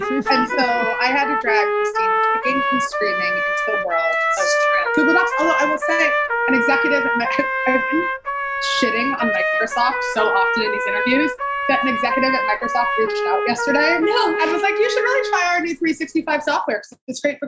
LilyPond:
\new Staff \with { instrumentName = "trumpet" } { \time 4/4 \tempo 4 = 124 gis'8 a'8 b'4. a'8 gis'4 | a'4 cis''4 d''2 | e''4 d''4 ais'4 c''4 | d''4 ais'2 c''4~ |
c''4 cis''2 dis''4 | cis''8 b'8 ais'4 b'4. cis''8~ | cis''4 c''4 cis''4 gis'4 | ais'4 gis'2. | }